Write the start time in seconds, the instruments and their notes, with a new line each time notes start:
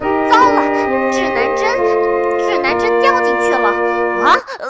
0.00 tuba D#4, saxophone G4 A#4, trumpet D#5
0.43 tuba D4
0.86 tuba C4, saxophone C5
1.35 tuba A#3
1.73 tuba A3, saxophone F4
2.65 tuba A#3, saxophone A#4, trumpet D5